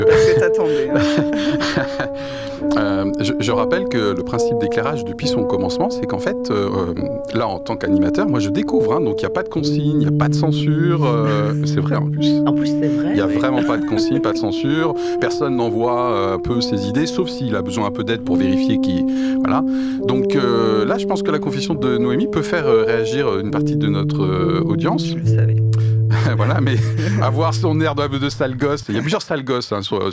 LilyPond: \new Staff \with { instrumentName = "tuba" } { \time 4/4 \tempo 4 = 69 a4 d'4 cis'4 d'4 | b4 ais4 b2 | cis'4 d'4 a4 d4~ | d2 d'2 |
e'4 f'2 b4~ | b4 c'2 g4~ | g4 gis4 a4 d4 | e4 a,2. | }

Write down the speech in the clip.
Parce que t'attendais. Hein. Euh, je, rappelle que le principe d'éclairage depuis son commencement, c'est qu'en fait, euh, là, en tant qu'animateur, moi, je découvre. Hein, donc, il n'y a pas de consigne, il n'y a pas de censure. Euh, c'est vrai en plus. En plus, c'est vrai. Il n'y a vraiment pas de consigne, pas de censure. Personne n'envoie un peu ses idées, sauf s'il a besoin un peu d'aide pour vérifier qui. Voilà. Donc là, je pense que la confession de Noémie peut faire réagir une partie de notre audience. Je le savais. voilà, mais avoir son air de, de sale gosse, il y a plusieurs sales gosses hein, sur,